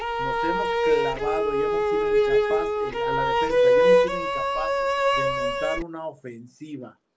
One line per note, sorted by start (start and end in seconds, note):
0.00 1.15 A#4
1.19 2.92 G#4
2.93 3.50 A#4
3.50 4.07 B4
4.07 5.80 C#5